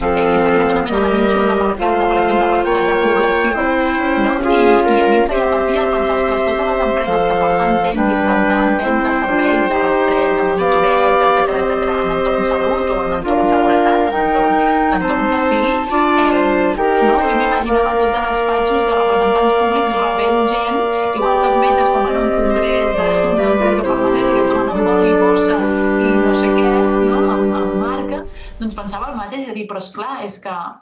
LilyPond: <<
  \new Staff \with { instrumentName = "flute" } { \time 4/4 \tempo 4 = 68 f''4 dis''4 f''4 g''4~ | g''4 f''4 e''2 | f''4 g''2. | f''4 dis''2 f''4 |
g''4 a''2 g''4 | f''1 | g''4 dis''4 d''4 c''4 | d''4 b'2. | }
  \new Staff \with { instrumentName = "viola" } { \time 4/4 a'4 ais'4 c''4 cis''4 | c''4 gis'8 ais'8 c''2~ | c''4 b'4 c''2 | d''4 c''2 ais'4~ |
ais'4 c''4 d''8 c''8 ais'8 c''8 | d''1~ | d''4. c''4 b'8 g'4 | a'4 g'2. | }
  \new Staff \with { instrumentName = "clarinet" } { \time 4/4 c'4 g'4 f'2 | e'4 f'4 g'2 | a'4 d'4 e'8 f'8 g'4~ | g'2. f'4 |
dis'2 f'4 g'8 a'8 | ais'1 | g'2 gis'8 g'16 f'16 e'4 | d'1 | }
  \new Staff \with { instrumentName = "bassoon" } { \time 4/4 f4 g4 a4 ais4 | c'8 cis'4. c'2 | f4 g4 c'8 d'8 dis'4 | b4 c'2 d'4 |
dis'4 c'4 d'4 dis'4 | ais1 | b4 c'4 f8 g8 c4 | fis4 g2. | }
>>